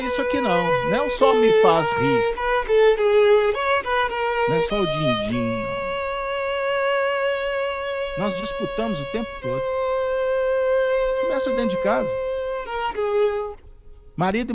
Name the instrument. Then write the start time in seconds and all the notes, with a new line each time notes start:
violin
0.00 B4
1.19 A4
1.74 A#4
2.36 B4
2.68 A4
2.97 G#4
3.54 C#5
3.84 B4
4.09 A#4
4.69 D#5
5.31 C#5
9.41 C5
12.65 A#4
12.95 G#4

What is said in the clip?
isso aqui, não. Não é só me faz rir. Não é só o din-din, não. Nós disputamos o tempo todo. Começa dentro de casa. Marido e